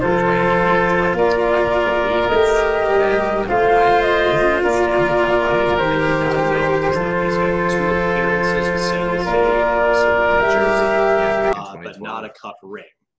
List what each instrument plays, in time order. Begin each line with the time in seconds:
0.00 tuba F3, cello F4, oboe A4, flute C5
1.12 tuba A#3, oboe A#4, flute D5
2.27 tuba A3, cello G4, flute D#5
2.88 tuba G3
3.47 tuba A3, cello F4, oboe C5, flute F5
4.01 flute D#5
4.63 tuba A#3, oboe A#4, flute D5
5.77 tuba D#3, cello G4, flute C5
6.94 tuba F3, cello F4, oboe A4
9.24 tuba A#3, oboe A#4, flute D5
10.39 tuba G3, cello G4, flute E5